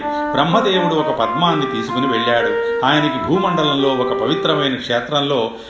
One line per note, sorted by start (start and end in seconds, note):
0.00 0.47 D4
0.48 0.72 C4
0.72 0.95 D4
0.95 1.19 D#4
1.20 1.43 F4
1.44 1.88 G4
1.88 2.35 F4
2.38 2.85 A#4
2.85 3.32 E4
3.34 3.78 F4
3.78 4.70 G4